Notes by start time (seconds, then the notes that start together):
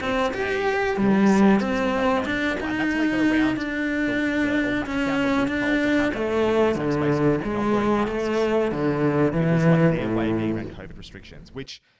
0.00 C4
0.33 G4
0.96 G3
1.60 C4
2.25 D4
2.60 D#4
3.56 D4
4.86 C#4
5.47 D4
6.14 A3
6.75 D3
7.43 G#3
8.07 A3
8.71 D3
9.32 E3
9.97 A2